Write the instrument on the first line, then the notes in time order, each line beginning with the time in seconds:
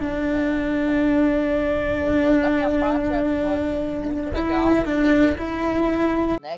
cello
0.00 D4
4.35 E4
4.84 D4
5.38 E4